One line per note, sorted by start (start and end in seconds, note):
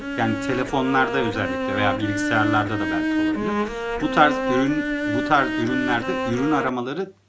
0.00 0.67 C#4
0.68 1.33 A#3
1.33 1.99 C4
2.00 2.67 D4
2.69 3.35 D#4
3.35 3.67 G#3
3.67 4.00 A#3
4.01 4.66 C4
4.66 5.33 D4
5.34 5.66 D#4
5.66 6.00 D4
6.01 6.33 C4
6.33 6.67 A#3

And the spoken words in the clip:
Yani telefonlarda özellikle veya bilgisayarlarda da belki olabilir. Bu tarz ürün bu tarz ürünlerde ürün aramaları